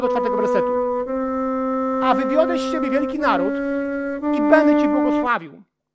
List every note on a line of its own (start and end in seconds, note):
0.00 1.05 B3
1.05 3.16 C4
3.17 4.21 C#4
4.21 5.26 D4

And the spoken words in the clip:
do 4 wersetu. A wywiodę z siebie wielki naród i będę Ci błogosławił.